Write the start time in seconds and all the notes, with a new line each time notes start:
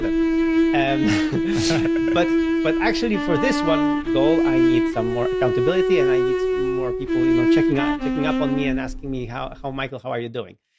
0.00 E4
0.86 D#4
1.34 E4
3.13 D4
4.06 E4
4.93 F#4
7.07 E4
7.76 D4
7.99 C4